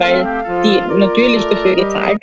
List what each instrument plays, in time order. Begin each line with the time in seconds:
0.00 bassoon A3, clarinet C4, oboe F4, flute F5
0.24 oboe G4
0.43 bassoon F3, clarinet F4, oboe A4
0.88 bassoon A#3, oboe A#4, flute D5
1.33 bassoon A3
1.73 bassoon G3, clarinet G4, flute D#5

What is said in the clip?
weil die natürlich dafür gezahlt